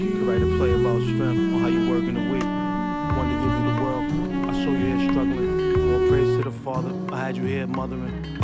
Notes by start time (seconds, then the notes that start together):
0.00 F#4
1.06 E4
2.15 D4
4.30 C#4
5.34 F#4